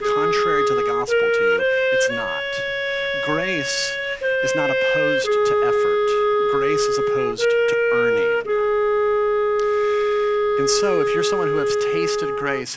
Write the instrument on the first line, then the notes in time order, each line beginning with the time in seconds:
clarinet
0.00 G#4
1.07 A#4
1.58 C5
2.08 C#5
4.21 C5
5.24 G#4
7.37 A#4
8.44 G#4